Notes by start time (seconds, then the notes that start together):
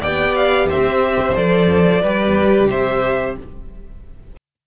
0.00 B3 G4 D5 G5
0.35 F5
0.68 C4 C5 E5
1.35 F3 A4 D5
2.01 G3 G4 B4
2.69 C3 C5 E5